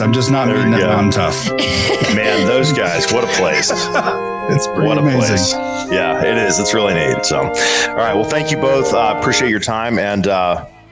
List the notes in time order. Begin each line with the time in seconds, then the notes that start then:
0.00 C3 E4 G4 C5
1.42 C4 G4 C5 E5
1.83 A#3
2.17 A3 C4 F5
2.91 G3 E4 A#4 G5
3.64 F3 F4 G#4 G#5
4.02 G3 A#4
4.38 G#3 C5
4.76 A#3
5.11 C4 D#4 G5
5.50 D4 F5
5.83 D#4 G4 D#5
6.21 A#3 F5
6.55 G#3 C5
7.30 A#3 D4 A#4
8.04 D#3 D#4 G5
8.77 A#3 D4 F5
9.14 G#4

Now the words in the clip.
I'm just not There meeting you at go. Mountain Tough. Man, those guys, what a place. It's pretty what a place. Yeah, it is. It's really neat. So, all right. Well, thank you both. Uh, appreciate your time, and uh,